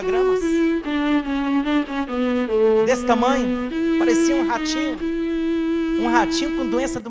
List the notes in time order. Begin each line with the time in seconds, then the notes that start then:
0.02 F#4
0.40 E4
0.84 D4
1.23 C#4
1.63 D4
1.87 C#4
2.07 B3
2.48 A3
2.88 B3
3.70 E4
4.53 D#4
5.00 E4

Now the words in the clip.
kg gramas. Desse tamanho, parecia um ratinho. Um ratinho com doença do